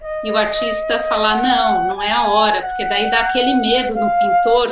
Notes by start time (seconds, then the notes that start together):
0.00 D#5
1.27 F#5
1.95 G#5
2.60 F#5
3.93 F5